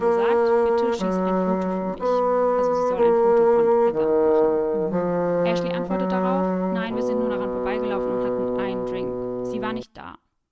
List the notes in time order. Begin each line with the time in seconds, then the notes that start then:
0.00 A#3
0.98 F#3
1.99 B3
2.96 A#3
3.92 D#3
4.90 F3
5.87 F#3
6.89 B2